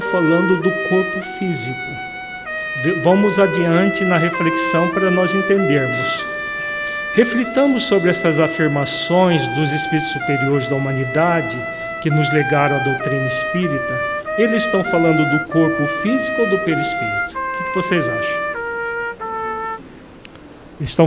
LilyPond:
\new Staff \with { instrumentName = "trumpet" } { \time 4/4 \tempo 4 = 97 ais'4 dis''4 fis''2 | dis''4 b'4 e''4 c''4 | d''4 e''4 d''2 | e''2. g''4~ |
g''8 f''8 e''2~ e''8 f''8 | g''4 dis''4 d''4 dis''4 | f''4 d''4 dis''4 f''4 | c''4 d''4 ais'4 a'4 | }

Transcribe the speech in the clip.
falando do corpo físico. Vamos adiante na reflexão para nós entendermos. Reflitamos sobre essas afirmações dos espíritos superiores da humanidade que nos legaram a doutrina espírita, eles estão falando do corpo físico ou do perispírito? O que, vocês acham? Estão